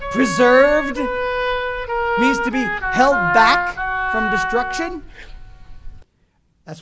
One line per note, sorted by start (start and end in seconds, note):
0.00 0.94 C#5
0.95 1.88 B4
1.88 2.50 A#4
2.51 2.80 G#4
2.80 3.09 F#4
3.09 3.72 F4
3.76 5.01 F#4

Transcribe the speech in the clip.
preserved. Means to be held back from destruction. That's